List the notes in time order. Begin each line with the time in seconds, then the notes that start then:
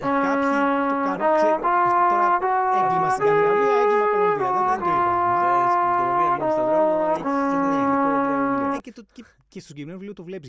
0.02 C#4
1.19 D#4
1.63 F4
2.41 F#4
3.20 G#4
4.39 F#4
4.80 F4
6.39 D#4
7.23 C#4